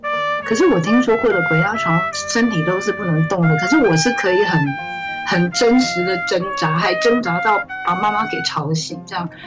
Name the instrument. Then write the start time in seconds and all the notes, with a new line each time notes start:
trumpet
0.02 D5
0.42 C#5
0.84 D5
1.08 E5
1.30 F5
1.73 E5
2.12 D5
3.42 F5
3.84 G5
4.25 A5
4.66 G5
5.51 F5
6.39 C#5
6.80 D#5
7.24 F5
7.68 F#5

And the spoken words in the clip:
可是我听说过的鬼压床，身体都是不能动的，可是我是可以很很真实的挣扎，还挣扎到。”把妈妈给吵醒，这样